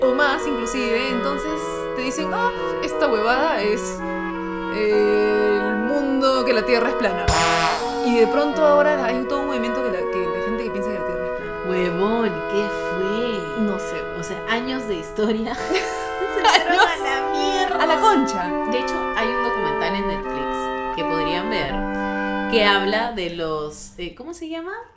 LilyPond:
<<
  \new Staff \with { instrumentName = "flute" } { \time 4/4 \tempo 4 = 83 dis''2 cis''2 | dis''8. e''16 cis''4.~ cis''16 b'4~ b'16~ | b'8. dis''4 f''4 fis''4 e''16~ | e''8. dis''4 cis''4 dis''4 e''16~ |
e''1~ | e''4. fis''2 g''8~ | g''8 a''2 ais''4. | a''2 g''2 | }
  \new Staff \with { instrumentName = "oboe" } { \time 4/4 b'2. ais'4 | b'4. gis'8 ais'8. fis'4~ fis'16~ | fis'8. b'2 ais'4~ ais'16~ | ais'8. b'4 cis''4 b'4~ b'16~ |
b'1~ | b'4. c''2 b'8~ | b'8 e''4 d''2~ d''8 | dis''4 d''8 c''8 b'2 | }
  \new Staff \with { instrumentName = "clarinet" } { \time 4/4 fis'4 gis'2 fis'4~ | fis'8 dis'8 fis'8 e'4~ e'16 dis'4~ dis'16~ | dis'8. fis'4 gis'4 cis'4 fis'16~ | fis'2.~ fis'8. gis'16~ |
gis'1~ | gis'4. a'2 g'8~ | g'4. fis'4 g'4.~ | g'4 fis'4 d'2 | }
  \new Staff \with { instrumentName = "bassoon" } { \time 4/4 b8 ais8 gis8 fis8 e4 fis8 e8 | dis8 b,8 fis4.~ fis16 b,4~ b,16~ | b,8. b8 ais8 gis4 ais4 fis16~ | fis8. b4 ais4 b4 e16~ |
e1~ | e4. e'4 dis'4 e'8 | d'8 c'4 d'8 c'8 b8 a8 g8 | c'4 d'4 g2 | }
>>